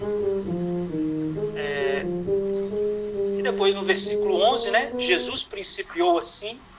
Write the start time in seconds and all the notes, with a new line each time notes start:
0.00 G#3
0.21 G3
0.47 F3
0.89 D#3
1.35 G#3
1.78 G3
2.02 F3
2.26 G3
2.69 G#3
3.13 G3
4.04 G#3
4.48 A#3
4.91 B3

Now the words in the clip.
É... Depois no versículo 11, né? Jesus principiou assim